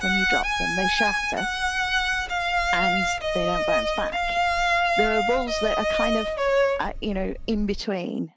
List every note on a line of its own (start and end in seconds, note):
0.00 0.43 F#5
0.43 1.34 G#5
1.37 2.28 F#5
2.29 3.20 F5
3.21 4.11 D#5
4.11 5.47 F5
5.47 6.37 D#5
6.37 6.82 C#5